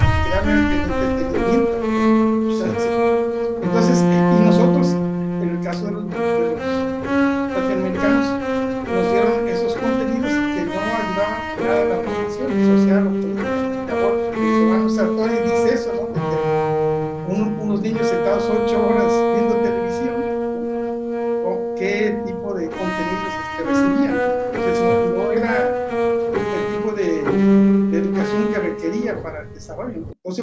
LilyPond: \new Staff \with { instrumentName = "double bass" } { \time 4/4 \tempo 4 = 66 dis'8 d'8 c'8 ais8 a4 ais4 | f2~ f8. ais8 c'8 cis'16~ | cis'16 c'8 cis'8 c'8 ais4 c'8 d'8 dis'16~ | dis'8. ais8 gis8 g4 c'8 ais8 a16~ |
a8. ais4 dis2 ais16~ | ais1~ | ais4 dis'4 cis'8 b8 ais4 | b8 ais8 gis4 g4 gis4 | }